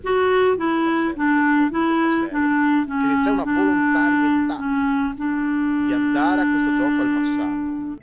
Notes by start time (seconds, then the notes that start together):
0.03 F#4
0.57 E4
1.16 D4
1.70 E4
2.30 D4
2.86 C#4
3.43 D4
4.57 C#4
5.17 D4